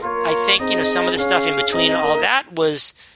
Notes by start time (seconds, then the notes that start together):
0.00 A#3 F4 A#4 C#5
0.57 C4 D#4 G#4 D#5
1.17 C#4 F5
1.70 C4 D#4 D#5
1.98 A#3 A#4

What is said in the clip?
I think, you know, some of the stuff in between all that was